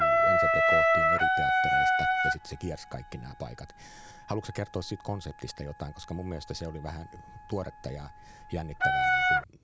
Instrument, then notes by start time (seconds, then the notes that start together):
trumpet
0.00 E5
1.19 F#5
2.35 G#5
8.80 F#5